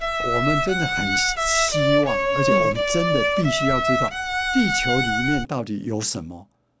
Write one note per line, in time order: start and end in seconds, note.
0.00 0.68 E5
0.68 1.36 F#5
1.36 1.70 E5
1.71 2.05 D5
2.06 2.74 C#5
2.75 3.43 D5
3.44 4.10 E5
4.10 5.45 F#5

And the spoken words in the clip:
我们真的很希望，而且我们真的必须要知道地球里面到底有什么。